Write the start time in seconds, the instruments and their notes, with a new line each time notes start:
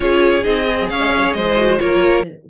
0.00 cello C#4, viola F4, violin G#4 C#5
0.43 cello C4, viola D#4, violin D#5
0.66 viola G#4
0.89 cello C#4, violin C#5 F5
1.33 cello G#3, violin C5 D#5
1.56 viola F#4
1.78 cello A#3, viola F4, violin A#4 C#5